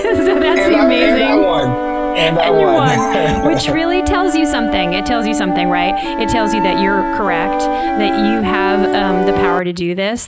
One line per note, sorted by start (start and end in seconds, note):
0.00 1.22 C#4
0.00 0.63 F#4
0.00 9.00 A4
0.00 1.21 E5
0.63 1.23 E4
1.21 2.42 B3
1.21 2.42 D4
1.21 2.41 F#5
2.42 3.60 A3
2.42 3.62 C#4
2.42 3.63 G5
3.60 6.00 D4
3.60 5.43 F#5
3.66 6.01 D4
5.46 6.04 G5
6.01 7.22 C#4
6.01 7.21 E4
6.01 7.21 A5
7.21 7.83 B3
7.21 7.81 D4
7.21 8.40 G5
7.81 8.43 C#4
7.81 8.40 E4
8.40 9.59 D4
8.40 9.01 F#4
8.40 9.59 F#5
9.03 9.59 G4
9.03 9.59 B4